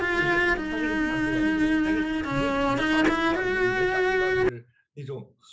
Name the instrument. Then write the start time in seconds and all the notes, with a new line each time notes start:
cello
0.00 F4
0.57 D#4
2.24 C#4
2.78 D#4
3.08 E4
3.34 F#4